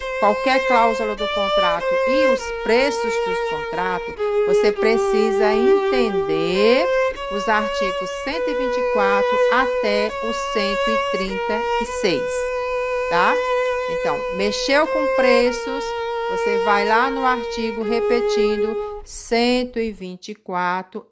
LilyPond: \new Staff \with { instrumentName = "violin" } { \time 4/4 \tempo 4 = 101 c''2 d''4 c''4 | ais'2. gis'4 | g'2. c''4 | cis''2 b'2~ |
b'4 cis''2 ais'4 | b'1~ | b'4 c''4 ais'2~ | ais'2 gis'2 | }